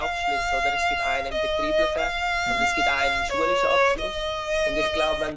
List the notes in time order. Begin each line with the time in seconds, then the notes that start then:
0.00 F5
1.31 D#5
1.97 F5
3.29 C#5
3.98 D#5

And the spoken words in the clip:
Abschlüsse, oder? Es gibt einen betrieblichen mhm. und es gibt einen schulischen Abschluss. Und ich glaube, wenn